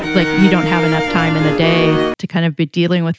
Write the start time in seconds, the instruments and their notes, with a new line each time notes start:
0.00 cello D#3, viola D#4, violin A#4 F#5
0.53 cello A#3, violin F5
1.06 cello A#2, viola D4
1.39 violin G#4
1.58 cello D#3, viola A#3, violin F#4 D#5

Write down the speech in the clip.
Like you don't have enough time in the day to kind of be dealing with